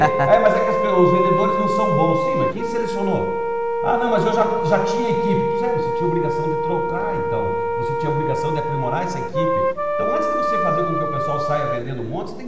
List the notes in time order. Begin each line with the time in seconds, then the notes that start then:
0.00 C5
2.55 A#4
9.32 C5
9.75 D5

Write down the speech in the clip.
é, mas é que as, os vendedores não são bons, sim, mas quem selecionou? Ah, não, mas eu já, já tinha equipe. Pois é, você tinha obrigação de trocar, então. Você tinha obrigação de aprimorar essa equipe. Então, antes de você fazer com que o pessoal saia vendendo um monte, você tem